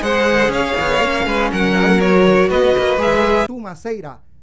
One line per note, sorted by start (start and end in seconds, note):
0.00 0.48 G#3
0.00 0.98 G#4
0.00 0.51 C5
0.00 0.51 F#5
0.48 0.73 C#4
0.48 1.25 C#5
0.48 1.51 F5
0.79 1.03 B3
1.03 1.26 A#3
1.03 2.00 C#4
1.26 1.51 G#3
1.26 1.51 B4
1.51 2.49 F#3
1.51 2.48 A#4
1.51 2.00 F#5
2.00 2.98 F#4
2.00 2.49 C#5
2.48 2.74 B3
2.48 3.47 B4
2.48 2.99 D#5
2.78 2.96 A#3
2.96 3.46 G#3
2.96 3.47 G#4
2.96 3.47 E5